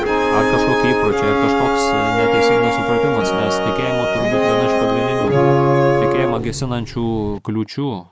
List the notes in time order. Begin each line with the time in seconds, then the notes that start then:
0.00 C4 D#4 G#4 G#5
1.09 C#4 F5
2.11 A#3 A#4
3.19 F#3 D#5
4.23 G#3 C4 G#4
5.28 C#3 F4 C#5